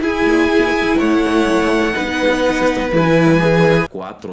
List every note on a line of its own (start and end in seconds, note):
0.00 0.97 E4
0.00 1.92 E4
0.00 0.98 G#4
0.00 0.98 G#5
0.98 1.95 A3
0.98 1.95 C#5
0.98 2.92 F#5
1.92 2.92 B3
1.92 2.89 D#4
1.92 3.86 B4
2.92 3.86 E3
2.92 3.39 E4
2.92 3.86 G#5
3.39 3.86 G#4